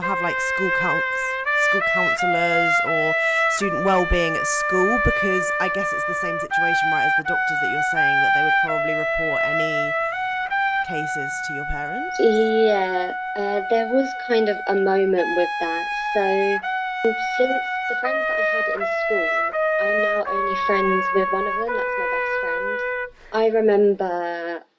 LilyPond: \new Staff \with { instrumentName = "trumpet" } { \time 4/4 \tempo 4 = 83 c''2 d''8 e''8 f''4 | e''4 d''2.~ | d''4 g''4 fis''4 g''4 | e''2 fis''8 g''8 fis''4~ |
fis''1~ | fis''4 gis''2 fis''4~ | fis''4 dis''4 e''4 dis''4 | cis''2 b'2 | }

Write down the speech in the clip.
have like school counts school counselors or student well-being at school because I guess it's the same situation right as the doctors that you're saying that they would probably report any cases to your parents? Yeah, uh, there was kind of a moment with that. So since the friends that I had in school, I'm now only friends with one of them. That's my best friend. I remember